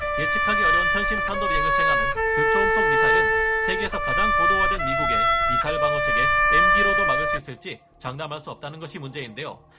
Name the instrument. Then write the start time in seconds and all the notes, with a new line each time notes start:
oboe
0.00 D5
1.32 C#5
2.15 A4
3.91 D5
4.77 E5
5.65 D5